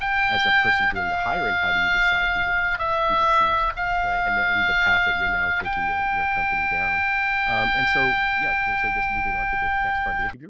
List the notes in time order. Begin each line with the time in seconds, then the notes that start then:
0.00 G5
0.95 F5
2.78 E5
3.76 F5
5.64 G5